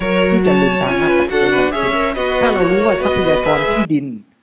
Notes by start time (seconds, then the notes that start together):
0.00 F#3 F#4 A#4 C#5
0.44 C#5 A5
0.85 C#4 F4 G#5
1.06 B4
1.29 D4 F#4 A4 F#5
1.51 B4
1.71 C#4 G#4 C#5 E5
1.94 A#4
2.13 B3 F#4 B4 D#5
2.59 A#3 F#4 C#5
2.98 B3 B4 D#5
3.45 A#3 G#4 E5
3.66 G#3